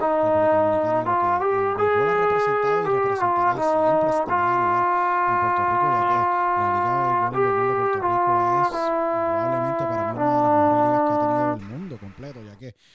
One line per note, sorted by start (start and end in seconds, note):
0.00 1.05 D#4
1.05 1.40 F4
1.40 1.76 G4
1.78 2.85 G#4
2.85 3.20 G4
3.20 3.56 F4
3.56 4.27 D#4
4.29 7.32 F4
7.33 8.01 G4
8.01 8.72 F4
8.72 10.15 E4
10.15 11.58 D4